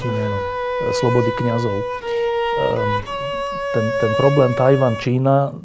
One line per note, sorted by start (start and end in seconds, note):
0.00 2.01 B4
2.01 2.76 A#4
2.76 3.02 B4
3.06 5.05 C#5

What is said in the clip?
Číne, no. slobody kňazov. Ten, ten problém Tajvan-Čína,